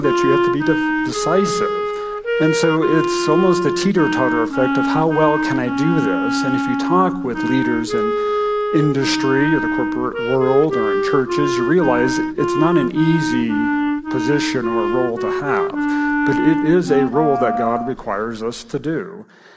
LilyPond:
\new Staff \with { instrumentName = "clarinet" } { \time 4/4 \tempo 4 = 107 f'4 dis'4 gis'2 | ais'4 f'2 dis'4 | cis'4 dis'4 cis'2~ | cis'4 dis'4 gis'2 |
dis'2 ais'8 gis'8 g'4 | f'4 dis'4 f'4 dis'4 | d'4 dis'4 f'4 fis'8 g'8 | d'2 c'8 ais4. | }